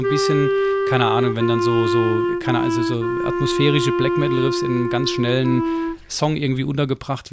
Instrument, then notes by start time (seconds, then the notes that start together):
clarinet
0.00 G4
1.36 F4
2.41 E4
2.98 F4
5.40 E4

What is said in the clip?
ein bisschen, keine Ahnung, wenn dann so, so, keine also so atmosphärische Black Metal Riffs in einem ganz schnellen Song irgendwie untergebracht